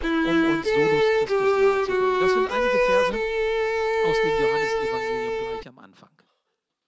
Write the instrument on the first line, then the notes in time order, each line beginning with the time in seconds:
violin
0.02 E4
0.64 A4
1.28 G4
1.88 F#4
2.49 B4
3.11 A4